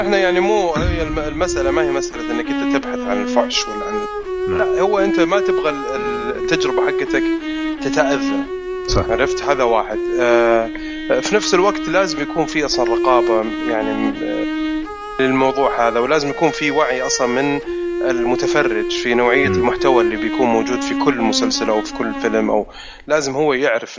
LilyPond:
\new Staff \with { instrumentName = "viola" } { \time 4/4 \tempo 4 = 85 f'4 dis'4 f'4 dis'8 cis'8 | b4 gis'4 fis'4 e'8 fis'8 | gis'4 fis'4 e'8 dis'8 cis'4 | fis'2 f'4 dis'4~ |
dis'2 f'4 dis'8 cis'8 | dis'4 gis'2 ais'4~ | ais'4 f'2 fis'4 | f'8 dis'8 cis'4 c'8 cis'16 dis'16 cis'4 | }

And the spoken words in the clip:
إحنا يعني مو هي الم- المسألة ما هي مسألة إنك أنت تبحث عن الفحش ولا عن نعم. لا هو أنت ما تبغى ال- ال- التجربة حقتك تتأذى. صح. عرفت؟ هذا واحد. آه، في نفس الوقت لازم يكون في أصلا رقابة يعني آه، للموضوع هذا ولازم يكون في وعي أصلا من المتفرج في نوعية مم. المحتوى اللي بيكون موجود في كل مسلسل أو في كل فيلم أو لازم هو يعرف